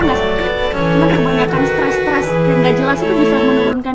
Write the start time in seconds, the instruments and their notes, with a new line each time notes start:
0.00 double bass F#3, cello A3, violin A4, clarinet D5
0.42 cello B3
0.72 double bass E3, cello C#4, clarinet C#5
1.16 cello A3
1.48 double bass D#3, cello F#4, clarinet B4
2.23 double bass E3, cello E4, violin G#4
2.99 double bass A3, violin A4, clarinet C#5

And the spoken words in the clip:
nggak sakit, cuman kebanyakan stres-stres yang nggak jelas itu bisa menurunkan